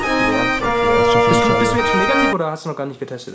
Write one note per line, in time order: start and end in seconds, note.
0.00 0.61 C4
0.00 0.61 D#4
0.00 0.58 D#5
0.00 0.31 G#5
0.31 0.61 G5
0.60 1.80 A#3
0.60 2.33 A#4
0.60 1.76 D5
0.60 1.77 F5
1.76 2.08 D#4
1.76 2.33 D#5
1.76 2.33 G5
2.08 2.33 C#4